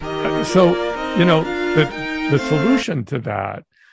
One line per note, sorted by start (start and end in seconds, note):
0.00 0.47 D#3
0.00 0.45 G4
0.00 2.35 A#4
0.00 0.48 D#5
0.45 0.95 A#3
0.45 0.93 F4
0.45 0.96 D5
0.94 1.42 C4
0.94 1.41 D#4
0.94 1.43 D#5
1.42 1.89 D4
1.42 1.89 F4
1.42 1.91 F5
1.90 2.37 D#4
1.90 2.35 G5
2.35 2.83 A3
2.35 2.83 C4
2.35 2.82 C5
2.35 2.82 F5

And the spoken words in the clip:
uh, so you know the the solution to that